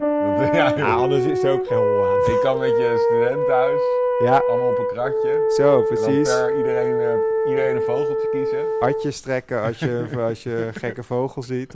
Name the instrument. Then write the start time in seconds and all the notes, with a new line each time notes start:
horn
0.00 D4
0.83 F#4
1.67 B4
2.51 A#4
3.30 B4
5.00 A4